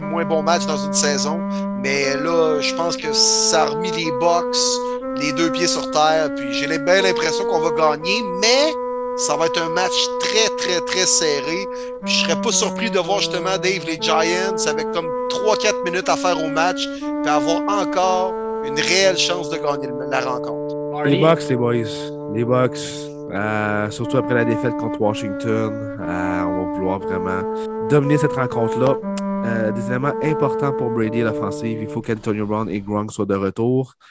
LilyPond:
\new Staff \with { instrumentName = "bassoon" } { \time 4/4 \tempo 4 = 60 g2 c'4 a4 | b4 c'4 cis'4 ais4 | b1 | g8 fis8 e4 a4 b4 |
cis'4 d'4 a4 d4~ | d1 | d'4 cis'4 d'4 a4 | b8 a8 g4 a4 d4 | }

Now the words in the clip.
moins bons matchs dans une saison. Mais là, je pense que ça a remis les box les deux pieds sur terre. Puis j'ai bien l'impression qu'on va gagner, mais ça va être un match très, très, très serré. Puis je serais pas surpris de voir justement Dave les Giants avec comme 3-4 minutes à faire au match, puis avoir encore une réelle chance de gagner la rencontre. Les Bucks, les boys. Les Bucks. Euh, surtout après la défaite contre Washington, euh, on va vouloir vraiment dominer cette rencontre-là. Euh, des éléments importants pour Brady et l'offensive. Il faut qu'Antonio Brown et Gronk soient de retour.